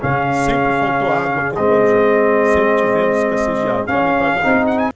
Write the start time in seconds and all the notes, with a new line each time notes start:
0.00 C#3 C#4 G#4 F5
1.55 G#3 C4 D#5
3.86 C#4 F5
4.43 C4 D#4
4.66 F#5
4.78 G#5